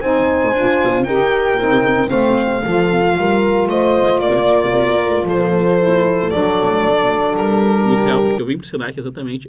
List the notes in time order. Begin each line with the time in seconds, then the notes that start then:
0.00 C4 D#4 C5 G#5
0.51 D4 F4
1.03 D#4 G4 A#4 G5
1.57 C4 D#4
2.07 A3 C4 C5 F5
2.62 F3 F4 A4
3.17 G3 A#4
3.67 A3 C5 D#5
4.19 A#3 D5
4.72 A#4
5.23 F3 A4 C5
5.78 E4
6.30 F#3 D4 D5
7.36 G3 A#4
7.88 G4